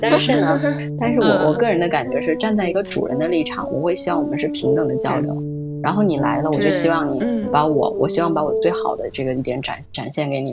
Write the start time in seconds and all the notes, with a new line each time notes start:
0.00 D3
1.03 D4
1.53 A#3
2.04 B3
2.60 F#3
3.08 B3
3.59 C#4
4.09 D4
4.62 A3
5.10 D3
6.16 D4
7.17 C#4
7.43 B3
7.67 A3
7.93 G3
8.45 A3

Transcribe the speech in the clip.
但是呢，但是我我嗯个人的感觉是站在一个主人的立场，我会希望我们是平等的交是流。然后你来了，我就希望你嗯把我，我希望把我最好的这个一点展展现给你。